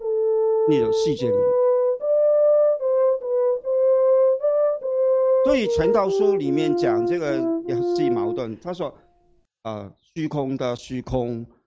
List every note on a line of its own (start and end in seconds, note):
0.00 1.18 A4
1.18 1.99 B4
2.00 2.80 D5
2.80 3.20 C5
3.20 3.61 B4
3.64 4.40 C5
4.40 4.80 D5
4.81 5.62 C5
5.63 6.03 A#4
6.04 6.42 G4
6.42 7.22 F4
7.24 7.64 E4
7.64 8.44 F4